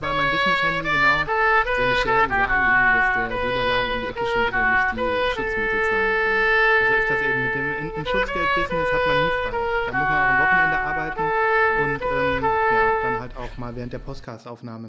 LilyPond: \new Staff \with { instrumentName = "oboe" } { \time 4/4 \tempo 4 = 145 cis''2 d''4 a'4 | b'4 a'8 g'8 fis'2 | b'2 ais'4 fis'4 | b'4 a'2.~ |
a'2.~ a'8 b'8 | cis''4 b'2 ais'4 | fis'2. a'4~ | a'4 b'4 a'2 | }